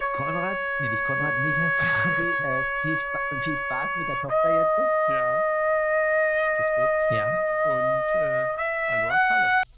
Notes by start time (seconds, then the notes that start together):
0.00 C#5
4.29 D#5
8.57 E5
9.10 F#5